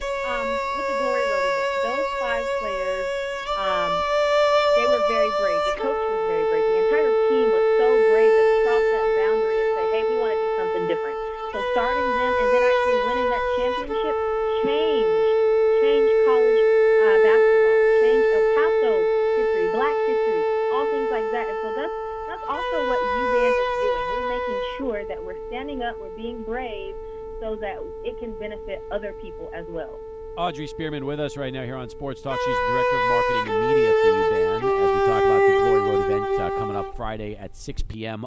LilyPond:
\new Staff \with { instrumentName = "violin" } { \time 4/4 \tempo 4 = 52 cis''2. d''4~ | d''4 a'2.~ | a'2 b'2 | a'1~ |
a'2.~ a'8 b'8~ | b'4. a'2~ a'8~ | a'1 | b'4 a'4 g'2 | }